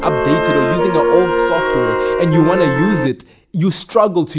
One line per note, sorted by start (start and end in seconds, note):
0.00 0.75 A3
0.00 0.39 F#4
0.00 0.77 C5
0.00 0.78 D#5
0.40 1.53 F4
0.75 1.52 A#3
0.75 2.31 A#4
0.75 1.16 C#5
1.16 3.07 C5
1.53 2.31 D#3
1.53 2.28 F#4
2.28 3.07 F3
2.28 2.66 F4
2.28 3.07 A4
2.70 3.07 D#4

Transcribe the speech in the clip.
updated or using an old software and you want to use it, you struggle to